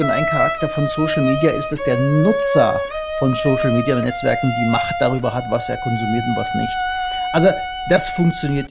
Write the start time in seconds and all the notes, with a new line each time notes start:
0.00 E5
0.57 D#5
1.77 C#5
2.90 D#5
4.07 F5
5.21 F#5